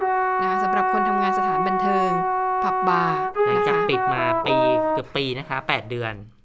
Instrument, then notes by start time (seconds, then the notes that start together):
trombone
0.00 F#4
3.35 G#4
3.91 F#4
4.16 E4
4.47 D#4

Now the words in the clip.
นะสำหรับคนทำงานสถานบันเทิงผับบาร์หลังนะจากคะปิดมาปีเกือบปีนะคะแปดเดือน